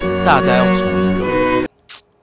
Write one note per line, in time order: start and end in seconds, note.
0.00 0.42 F#2
0.00 1.26 A#3
0.00 1.66 F#4
0.00 1.21 C#5
0.42 0.84 F#3
0.84 1.24 F#2
1.21 1.66 B2
1.21 1.66 D#4
1.21 1.63 B4